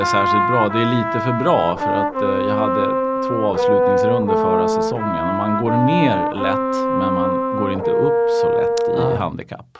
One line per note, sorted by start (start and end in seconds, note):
0.00 0.69 F4
0.69 1.75 E4
1.78 2.12 D4
2.12 3.53 C4
3.55 4.25 B3
4.25 4.95 A3
4.96 5.65 E4
5.65 6.35 D4
6.37 7.78 C4
7.79 9.20 A#3